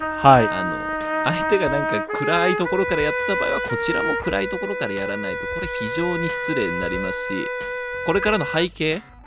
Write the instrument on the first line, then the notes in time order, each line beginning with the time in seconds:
trumpet
0.00 D#4
2.09 G#4
2.64 B4
3.68 A#4
4.23 B4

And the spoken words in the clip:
はい。あの相手がなんか暗いところからやってた場合はこちらも暗いところからやらないとこれ非常に失礼になりますしこれからの背景